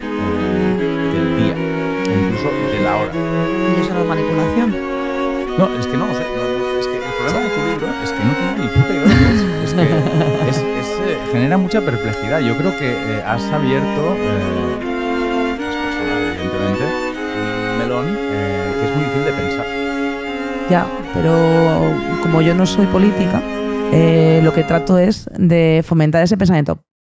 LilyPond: <<
  \new Staff \with { instrumentName = "violin" } { \time 4/4 \tempo 4 = 77 gis'2 ais'4 c''4 | cis''4 b'4 cis''4 dis''4~ | dis''4 f''4 fis''4 f''4 | dis''2. f''4~ |
f''4 dis''2 f''4 | fis''4 dis''8 a''8 fis''4 f''4~ | f''2. fis''4 | f''4 dis''2 f''4 | }
  \new Staff \with { instrumentName = "violin" } { \time 4/4 dis'4 e'4 fis'2 | gis'2 fis'2 | b'2 ais'4 gis'4~ | gis'1~ |
gis'4 ais'4 gis'8 fis'8 f'4 | ais'8 gis'8 fis'4 gis'2~ | gis'2. ais'4 | f'4 ais'4 gis'2 | }
  \new Staff \with { instrumentName = "viola" } { \time 4/4 b4 cis'8 c'8 cis'4 dis'4 | e'4 dis'4 cis'4 b4 | fis'4 gis'4 cis'2 | c'2. cis'4~ |
cis'2 b4 c'4 | d'4 dis'2 cis'4~ | cis'1~ | cis'2 c'4 gis4 | }
  \new Staff \with { instrumentName = "cello" } { \time 4/4 gis8 fis8 e4. fis8 cis8 dis8 | e8 fis8 gis4 ais4 b4~ | b4 ais8 gis8 ais8 c'8 cis'4 | gis2. cis'4~ |
cis'4 g4 gis4 a4 | ais4 b4 c'4 cis'4 | cis4 cis'4 c'4 ais4 | gis4 fis4 gis4 cis4 | }
>>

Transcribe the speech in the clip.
em, del día o incluso de la hora. ¿Y eso no es manipulación? No, es que no lo sé. No, es que el problema de tu libro es que no tengo ni puta idea de lo que es. Es que es, eh, genera mucha perplejidad. Yo creo que eh, has abierto, eh, otras personas, evidentemente, un melón que es muy difícil de pensar. Ya, pero como yo no soy política, lo que trato es de fomentar ese pensamiento